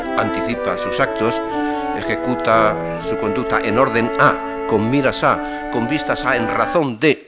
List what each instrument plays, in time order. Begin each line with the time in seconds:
0.00 tuba C4, cello E4, flute G4 E5
0.26 flute A4
0.50 tuba B3, cello G4, flute B4 D5
0.78 cello F#4
1.01 tuba C#4, cello E4, flute A4 E5
1.50 cello D4, tuba D4, flute F#5
1.74 cello C#4
1.99 cello B3, tuba E4, flute G#4 E5
2.51 tuba E3
2.75 flute D5
2.95 tuba A3, cello C#4, flute A4 E5
5.28 tuba D4, cello D4, flute F#5
5.81 tuba C#4
6.29 tuba B3, flute B4 G5
6.56 flute C#5